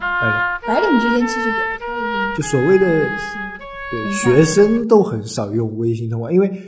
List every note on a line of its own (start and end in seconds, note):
0.00 0.58 F4
0.62 1.19 A#4
1.19 1.79 A4
1.80 2.40 A#4
2.41 3.59 G#4
3.59 4.79 C#5